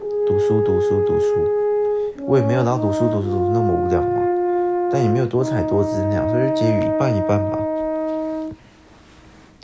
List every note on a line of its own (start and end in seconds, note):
0.00 2.14 G#4
2.15 2.68 C#4
2.68 3.21 D#4
3.21 5.33 F4
5.33 8.55 D#4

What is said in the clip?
读书读书读书。我也没有到读书读书读书那么无聊嘛，但也没有多彩多姿那样，所以就结于一半一半吧。